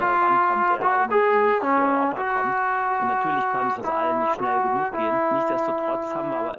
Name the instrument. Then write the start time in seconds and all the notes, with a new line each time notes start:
trombone
0.00 F4
0.82 F#4
1.11 G#4
1.61 C#4
2.16 F#4
3.83 E4
4.38 F#4
4.92 E4